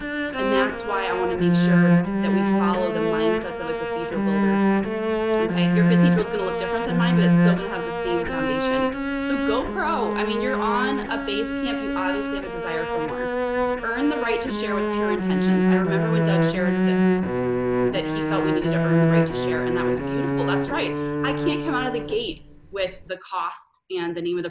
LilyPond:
\new Staff \with { instrumentName = "cello" } { \time 4/4 \tempo 4 = 87 d'8 c'8 ais4 f4 g4 | a4 ais4 g4 a4 | f4 ais4 f4 ais4 | c'4 cis'4 gis2 |
cis'2 ais4 b4 | ais4 gis4 fis4 e4 | fis4 b,4 dis4 e4 | b,4 cis4 d2 | }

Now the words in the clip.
And that's why I want to make sure that we follow the mindsets of a cathedral builder Okay, your cathedral is going to look different than mine, but it's still going to have the same foundation. So go pro. I mean, you're on a base camp, you obviously have a desire for more. Earn the right to share with pure intentions. I remember when Doug shared that that he felt we needed to earn the right to share and that was beautiful. That's right. I can't come out of the gate with the cost and the name of the